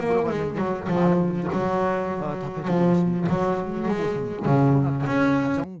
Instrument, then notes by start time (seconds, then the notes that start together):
double bass
0.00 A#3
0.28 G#3
0.58 F#3
0.88 F3
1.52 F#3
2.67 F3
3.29 F#3
3.88 G#3
4.45 C#3
5.06 C#4